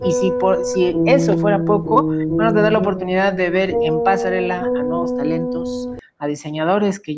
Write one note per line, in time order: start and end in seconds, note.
0.00 0.91 B3
0.91 1.84 E3
1.85 2.29 D#3
2.29 2.75 E3
2.75 3.67 F#3
3.70 4.59 A#3
4.59 5.97 B3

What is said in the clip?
Y si, por, si eso fuera poco, van a tener la oportunidad de ver en pasarela a nuevos talentos, a diseñadores que